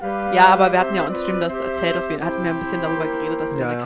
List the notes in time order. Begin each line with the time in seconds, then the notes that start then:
0.00 G3 G4 B4 F5
0.72 C4 C5 E5
1.08 F4 B4 D5
1.46 G4 C5 E5
2.19 C3 E4 G4 C5
2.94 A#3